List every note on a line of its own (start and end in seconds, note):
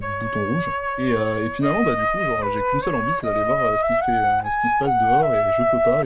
0.01 1.61 C#5
1.61 2.42 D#5
2.42 2.81 B4
2.81 3.21 C#5
3.22 3.83 D#5
3.83 4.01 E5
4.01 4.41 F#5
4.43 4.84 G#5
4.84 5.22 F#5
5.22 6.03 E5